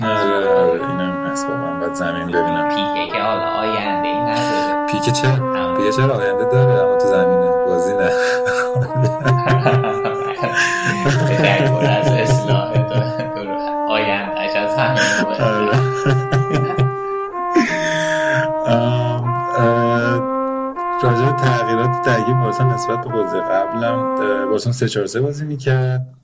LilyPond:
\new Staff \with { instrumentName = "trombone" } { \time 4/4 \tempo 4 = 78 e'8 b8 cis'2 d'4 | e'4 d'2 c'4 | b2.~ b8 dis'8 | f'8 g'4 f'4 dis'4.~ |
dis'4. d'4 dis'4. | f'8 g'2 f'8 dis'4~ | dis'4 f'4 c'4 f'4~ | f'2 e'4 c'4 | }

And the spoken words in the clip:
آره آره اینم هست. واقعا باید زمین ببینم. پیکه که حالا آینده ای نداره. پیکه چه؟ پیکه چرا آینده داره؟ اما تو زمینه. بازی نه. در از اصلاح آیندهش از همین راجع به تغییرات ترکیب بارسا نسبت به بازی قبلم بارسا 3 4 3 بازی می‌کرد.